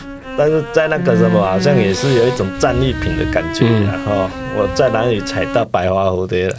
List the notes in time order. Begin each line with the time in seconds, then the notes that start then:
0.00 C#4
0.23 C4
0.48 A#3
0.95 F3
1.43 F#3
1.92 B3
2.40 C#4
2.90 D#4
3.36 E4
3.83 C#4
4.30 C4
5.17 C#4